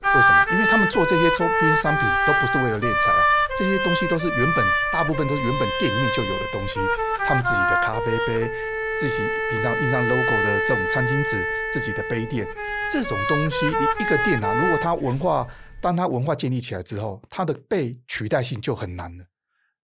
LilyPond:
\new Staff \with { instrumentName = "oboe" } { \time 4/4 \tempo 4 = 129 g'4 a'4 b'4 a'4 | g'2 d''4. c''8~ | c''4 d''2 c''4~ | c''2~ c''8 ais'8 a'8 g'8 |
f'4 ais'4 a'2~ | a'1~ | a'2. gis'4 | cis''4 b'8 a'8 gis'4 a'4 | }